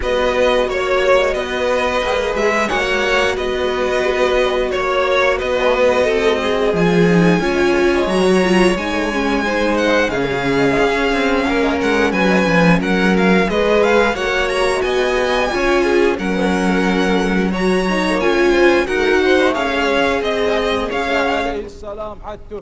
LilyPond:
<<
  \new Staff \with { instrumentName = "violin" } { \time 4/4 \tempo 4 = 89 dis''4 cis''4 dis''4. e''8 | fis''4 dis''2 cis''4 | dis''2 gis''2 | ais''4 gis''4. fis''8 f''4~ |
f''4. fis''8 gis''4 fis''8 f''8 | dis''8 f''8 fis''8 ais''8 gis''2 | fis''2 ais''4 gis''4 | fis''4 f''4 dis''4 f''4 | }
  \new Staff \with { instrumentName = "violin" } { \time 4/4 b'4 cis''4 b'2 | cis''4 b'2 cis''4 | b'4 a'8 gis'4. cis''4~ | cis''2 c''4 gis'4~ |
gis'4 ais'4 b'4 ais'4 | b'4 cis''4 dis''4 cis''8 gis'8 | ais'2 cis''4. c''8 | ais'8 c''8 cis''4 dis''4 cis''4 | }
  \new Staff \with { instrumentName = "viola" } { \time 4/4 fis'2. gis'4 | fis'1~ | fis'2 f'8 dis'8 f'4 | fis'8 f'8 dis'8 cis'8 dis'4 cis'4~ |
cis'1 | gis'4 fis'2 f'4 | cis'2 fis'8 dis'8 f'4 | fis'4 gis'2. | }
  \new Staff \with { instrumentName = "cello" } { \time 4/4 b4 ais4 b4 ais8 gis8 | ais4 b2 ais4 | b4 c'4 f4 cis'4 | fis4 gis2 cis4 |
cis'8 c'8 ais8 gis8 fis8 f8 fis4 | gis4 ais4 b4 cis'4 | fis2. cis'4 | dis'4 cis'4 c'4 cis'4 | }
>>